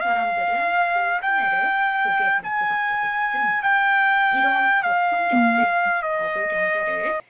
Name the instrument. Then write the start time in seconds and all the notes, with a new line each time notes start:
trumpet
0.00 F5
1.22 G5
2.43 G#5
3.62 G5
4.82 F5
6.02 D#5